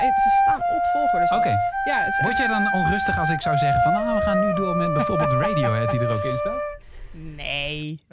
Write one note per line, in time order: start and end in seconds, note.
0.00 0.57 G5
0.58 1.70 F5
1.70 3.40 G5
3.42 3.98 F5
3.98 4.53 D#5
4.53 6.80 D5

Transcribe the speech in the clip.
eh, Ze staan op volgorde. Oké. Ja, Word echt- jij dan onrustig als ik zou zeggen van... nou, we gaan nu door met bijvoorbeeld Radiohead die er ook in staat? Nee.